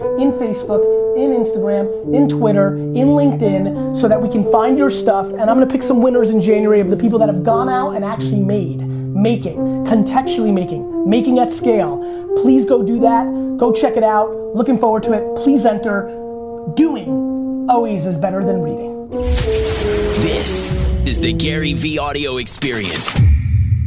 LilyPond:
\new Staff \with { instrumentName = "tuba" } { \time 4/4 \tempo 4 = 88 b4 a2 d4~ | d4 d'8 c'8 b8 a8 g4 | c'8 b8 a8 g8 f8 d8 g4 | c2 c'4 f'4 |
e'4 f'4 g'4 c'4 | a2 ais2~ | ais4 c'4 cis'4 ais4 | b8 a8 gis4 fis4 e4 | }